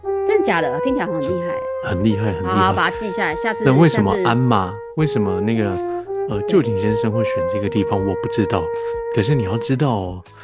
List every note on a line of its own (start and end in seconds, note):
0.03 0.55 G4
0.55 1.04 B4
1.04 2.09 C5
2.09 4.98 A#4
4.98 5.51 G#4
5.52 6.05 F4
6.05 6.29 G4
6.29 6.56 G#4
6.61 7.11 A#4
7.11 7.63 C5
7.63 9.74 A#4